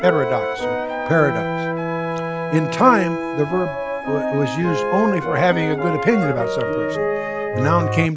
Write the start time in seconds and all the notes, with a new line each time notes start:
0.00 A3 E4 C5 F#5
0.57 B3 D#4 B4
0.88 G5
1.15 E3 E4
1.76 G#5
2.87 E4
3.47 C#4 C#5
4.03 C4 D#4 D#5
4.62 G#3 F4 C5
5.20 A#3 C#5 F#5
5.48 C4 D#4 G#4
5.76 C#4 F4 F5
6.04 A#3 F#4 C#5
6.21 G#4
6.36 F#3 A#4 D#5
6.66 D#3
6.94 G#3 G#4
7.52 G#2 C5
7.78 F#4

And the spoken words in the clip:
heterodox or paradox. In time, the verb was used only for having a good opinion about some person. The noun came